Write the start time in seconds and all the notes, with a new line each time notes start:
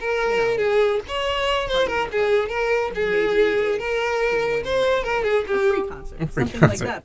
0.00 A#4
0.57 G#4
1.08 C#5
1.68 C5
1.87 A#4
2.11 G#4
2.49 A#4
2.95 G#4
3.79 A#4
4.64 C5
5.03 A#4
5.23 G#4
5.47 G4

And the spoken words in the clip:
you know, party in the park. Mm-hmm. Maybe it's Good Morning America, a free concert, A free something concert. like that.